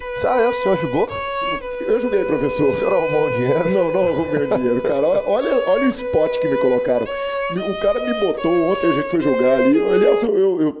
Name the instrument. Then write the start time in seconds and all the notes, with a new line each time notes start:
violin
0.00 B4
1.08 C#5
1.61 B4
5.40 C#5
5.98 B4
7.05 C#5
7.56 D#5
8.37 C#5
9.20 C5
9.73 G#4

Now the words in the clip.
Ah, é? O senhor jogou? Eu, eu joguei, professor. O senhor arrumou o dinheiro? Não, não arrumei o dinheiro, cara. Olha, olha o spot que me colocaram. O cara me botou ontem, a gente foi jogar ali. Aliás, eu, eu,